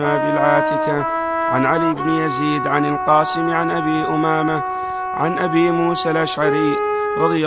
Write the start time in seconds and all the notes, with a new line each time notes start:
0.03 D#4
0.97 E4
1.97 F#4
6.41 G#4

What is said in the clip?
أبي العاتكة. عن علي بن يزيد عن القاسم عن أبي أمامة عن أبي موسى الأشعري رضي